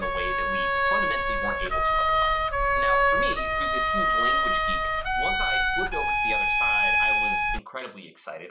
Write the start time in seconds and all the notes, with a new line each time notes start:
0.00 C#5
1.70 D#5
2.51 C#5
3.35 D#5
5.04 F#5
5.92 G#5